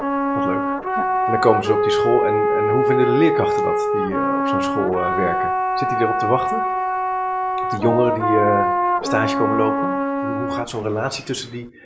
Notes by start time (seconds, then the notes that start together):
0.00 C#4
0.83 F#4
1.64 G#4
4.10 C#4
4.92 F#4
7.80 D#4
8.19 F4
9.03 C#4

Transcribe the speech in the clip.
Wat leuk. Ja. En dan komen ze op die school en, en hoe vinden de leerkrachten dat, die uh, op zo'n school uh, werken? Zit die erop te wachten? Op die jongeren die uh, stage komen lopen? Hoe gaat zo'n relatie tussen die...